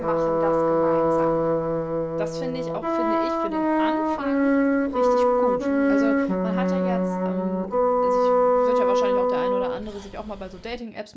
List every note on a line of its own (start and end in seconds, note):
0.00 2.79 E3
2.81 3.50 E4
3.50 4.19 D#4
4.19 4.89 C#4
4.92 5.58 B3
5.58 6.28 C#4
6.28 7.67 F#3
7.69 9.78 B3